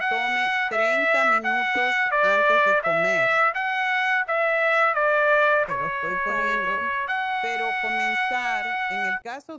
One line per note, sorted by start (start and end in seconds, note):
0.00 0.71 F#5
0.71 1.41 E5
1.43 2.11 F#5
2.11 2.81 D5
2.83 3.53 E5
3.54 4.24 F#5
4.27 4.94 E5
4.94 5.65 D5
5.68 7.07 C#5
7.07 9.19 F#5